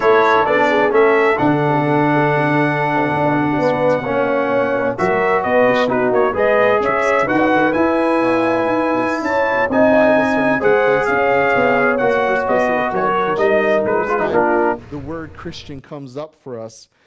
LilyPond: <<
  \new Staff \with { instrumentName = "trumpet" } { \time 4/4 \tempo 4 = 130 cis''4 d''4 e''4 fis''4~ | fis''1~ | fis''2~ fis''8. e''4 dis''16~ | dis''8. b'8 cis''8 dis''4 e''4 fis''16~ |
fis''8. gis''2.~ gis''16 | a''4 gis''2 fis''4 | f''2 fis''4 dis''4 | cis''4 dis''4 b'4 ais'4 | }
  \new Staff \with { instrumentName = "horn" } { \time 4/4 a'4. gis'8 a'2~ | a'2.~ a'8. b'16~ | b'8. cis''2 ais'4 b'16~ | b'8. fis'4 b'4 cis''4 b'16~ |
b'1 | cis''4 dis''2 c''4 | cis''2.~ cis''8 b'8 | ais'2~ ais'8 gis'16 fis'16 f'4 | }
  \new Staff \with { instrumentName = "trombone" } { \time 4/4 e'4 d'4 cis'4 d'4~ | d'1~ | d'8. cis'2 fis'4~ fis'16~ | fis'8. dis'4 gis'2 fis'16~ |
fis'8. e'2.~ e'16~ | e'4 dis'2 gis'4~ | gis'2 fis'2~ | fis'4 dis'4. f'16 dis'16 d'4 | }
  \new Staff \with { instrumentName = "tuba" } { \time 4/4 a4 b4 a4 d4~ | d2~ d8. d'4 b16~ | b8. ais2 fis4 b16~ | b4~ b16 ais8 gis4 cis'4 dis'16~ |
dis'8. e'2 dis'4~ dis'16 | cis'4 c'2 gis4 | cis'4 b4 ais4 b4 | fis4 g4 gis4 ais4 | }
>>